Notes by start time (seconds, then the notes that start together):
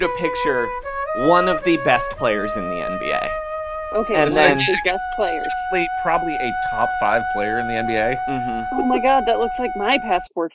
0.01 B4
0.83 C#5
1.05 D#5
1.61 C#5
2.16 D#5
4.31 G#5
4.87 F#5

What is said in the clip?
to picture one of the best players in the NBA. Okay. and one then- of the best players. Probably a top five player in the NBA. hmm Oh my god, that looks like my passport